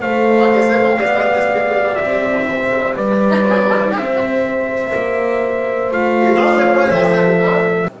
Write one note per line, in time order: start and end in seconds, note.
0.00 1.00 A3
0.00 1.00 A4
0.00 0.99 C5
0.00 1.95 F5
0.99 1.99 B3
0.99 5.91 G4
0.99 2.47 D5
1.95 2.96 C4
1.95 2.93 E5
2.47 2.95 C5
2.95 3.94 G3
2.95 3.93 B4
2.95 3.95 D5
3.94 4.92 C4
3.94 7.88 C5
3.94 5.92 E5
4.94 5.91 A#3
5.91 6.89 A3
5.91 6.90 F4
5.91 6.90 F5
6.90 7.88 F3
6.90 7.88 A4
6.90 7.88 E5